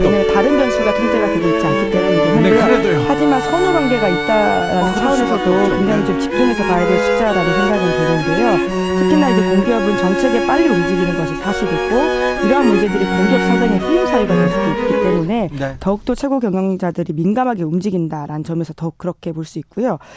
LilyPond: <<
  \new Staff \with { instrumentName = "violin" } { \time 4/4 \tempo 4 = 126 d''2. cis''4 | d''4 e''4 fis''2~ | fis''1~ | fis''4~ fis''16 gis''4 f''4 fis''8.~ |
fis''16 gis''2 ais''4.~ ais''16~ | ais''16 gis''2.~ gis''8. | fis''8 gis''2 ais''16 gis''16 fis''4~ | fis''4 dis''4 cis''4 b'4 | }
  \new Staff \with { instrumentName = "violin" } { \time 4/4 a'4 b'2 a'4~ | a'1~ | a'2~ a'16 fis'4.~ fis'16~ | fis'4~ fis'16 b'8 ais'8 b'4 cis''8.~ |
cis''16 dis''4 cis''2~ cis''8.~ | cis''1~ | cis''4 dis''4 cis''8 gis'8 ais'4~ | ais'4 fis'8 b'8 gis'8 ais'4 gis'8 | }
  \new Staff \with { instrumentName = "viola" } { \time 4/4 fis'2 e'2 | d'4. cis'8 d'2~ | d'2~ d'16 fis'8 cis'8 dis'8.~ | dis'16 cis'4 f'8 fis'8 gis'4 fis'8.~ |
fis'4~ fis'16 f'4 fis'4.~ fis'16~ | fis'16 f'2.~ f'8. | fis'2 f'4 cis'4~ | cis'4 b4. ais8 b16 cis'16 dis'8 | }
  \new Staff \with { instrumentName = "cello" } { \time 4/4 d'8 cis'8 b8 a8 gis4 a8 g8 | fis8 d8 a4 d2~ | d2~ d16 ais4 b8.~ | b16 ais4 gis2 ais8.~ |
ais16 b4 cis'4 fis4.~ fis16~ | fis16 cis'2.~ cis'8. | ais4 b4 cis'4 fis4~ | fis4 b4 f8 g8 gis4 | }
>>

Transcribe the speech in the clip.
왜냐하면 다른 변수가 통제가 되고 있지 않기 때문이긴 한데요. 네, 그래도요. 하지만 선후 관계가 있다라는 어, 차원에서도. 굉장히 네. 좀 집중해서 봐야 될 숫자라는 생각은 드는데요. 특히나 이제 공기업은 정책에 빨리 움직이는 것이 사실이고 이러한 문제들이 공기업 사장의 해임 사유가 될 수도 있기 때문에 네. 더욱더 최고 경영자들이 민감하게 움직인다라는 점에서 더욱 그렇게 볼 수 있고요.